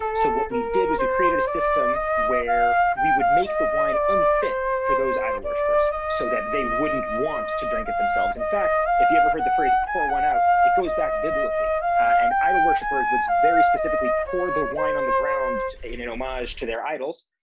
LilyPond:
\new Staff \with { instrumentName = "flute" } { \time 4/4 \tempo 4 = 122 a'4 ais'4 c''4 d''4 | dis''4 f''4 g''8 f''8 dis''4 | d''4 c''2 d''4 | dis''1 |
f''4 dis''4 f''4 fis''4 | gis''8 fis''8 f''4 dis''2 | f''4 g''4 gis''4 f''4 | dis''4 cis''4 c''2 | }